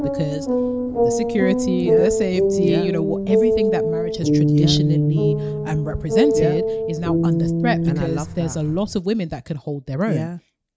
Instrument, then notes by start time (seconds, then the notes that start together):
tuba
0.00 C#4
0.46 B3
0.95 A#3
1.38 B3
1.85 A3
2.34 G3
3.27 A3
4.23 D3
5.16 G#3
6.09 A3
7.05 E3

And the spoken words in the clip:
because the security, Yeah. the safety, Yeah. you know, what everything that marriage has traditionally um, represented is now under threat because there's a lot of women that can hold their own.